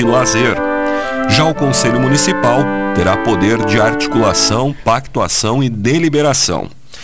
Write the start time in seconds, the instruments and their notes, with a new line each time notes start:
0.00 bassoon A3, clarinet E4, oboe A4, flute C5
0.52 bassoon B3, clarinet D4, oboe G4, flute D5
1.01 bassoon C4, clarinet C4, flute E5
1.53 bassoon F#3, clarinet A3, oboe A4, flute D5
2.06 clarinet D4, flute C5
2.53 bassoon G3, oboe G4, flute B4
3.06 bassoon C#3, clarinet E4, flute A4
3.56 bassoon D3, oboe F#4
3.81 clarinet D4
4.06 bassoon A2, oboe E4
4.34 clarinet C#4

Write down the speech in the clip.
e Lazer. Já o Conselho Municipal terá poder de articulação, pactuação e deliberação.